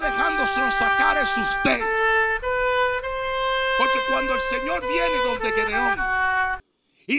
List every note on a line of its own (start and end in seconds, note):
0.00 1.79 G4
1.79 2.39 A4
2.42 3.02 B4
3.02 4.81 C5
4.81 5.39 B4
5.39 5.69 A4
5.71 5.96 G4
5.96 6.56 F#4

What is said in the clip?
dejando sonsacar es usted. Porque cuando el Señor viene donde Gedeón y